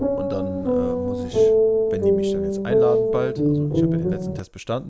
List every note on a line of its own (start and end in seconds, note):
0.00 0.65 C#4
0.65 1.33 B3
1.33 2.01 A3
2.01 2.69 G3
2.69 3.36 A3
3.36 3.70 D3
3.73 4.03 E3
4.03 4.37 F#3